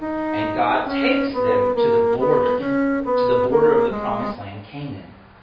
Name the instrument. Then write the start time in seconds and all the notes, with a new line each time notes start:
bassoon
0.00 D#4
0.86 C#4
1.33 B3
1.74 A#3
2.19 B3
2.59 C#4
3.04 B3
3.51 A#3
3.90 G#3